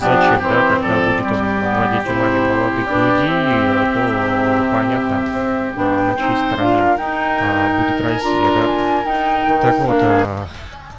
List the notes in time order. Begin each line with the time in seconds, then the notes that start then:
0.00 F3 B3 D4 G4
0.38 E3 C4 G4 C5
0.80 F3 A4 D5
1.23 G3 G4
1.62 B3
2.04 C3 E4 C5
2.86 B3 D4 D5
3.27 C4 E5
4.12 C3
5.31 C4
5.74 B3 D4 G5
6.16 C4 D#4 C5
6.56 D4 F4 F5
6.79 A#4
6.96 D#4 G5
8.02 G#5
8.21 D4 F4 A#5
8.65 G#5
9.04 D#4 G5
9.46 D#3
9.86 A#3 D4 F5
10.08 G#4